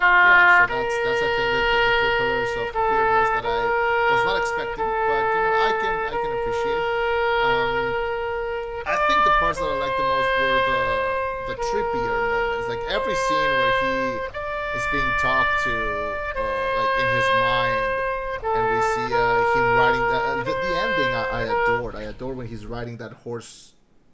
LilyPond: \new Staff \with { instrumentName = "oboe" } { \time 4/4 \tempo 4 = 88 f'4 ais'2. | a'4 ais'2 a'4~ | a'4 ais'2.~ | ais'4 d''4 c''2~ |
c''4 ais'2 c''4~ | c''4 d''2. | c''2. a'4 | ais'2 c''4. ais'8 | }